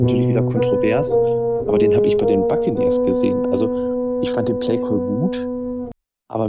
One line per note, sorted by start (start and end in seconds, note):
0.01 0.55 B2
0.55 1.09 B3
1.09 1.64 A#3
1.66 2.20 G#3
2.20 2.75 A#3
2.75 5.91 B3